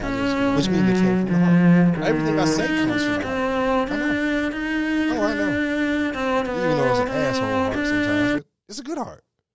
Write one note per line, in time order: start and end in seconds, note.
0.02 0.62 C#4
0.62 1.26 F#3
1.29 1.93 F3
1.96 2.59 D#3
2.59 2.88 D#4
2.88 3.21 D4
3.23 3.87 C4
3.87 4.52 D4
4.52 5.16 D#4
5.17 6.13 D4
6.14 6.45 C4
6.45 7.07 B3
7.07 7.72 C4
7.74 8.38 D4